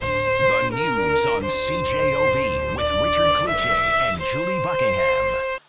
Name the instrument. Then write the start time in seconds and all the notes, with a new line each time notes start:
violin
0.01 C5
0.70 A#4
1.41 C5
2.77 D5
3.46 E5
4.19 C5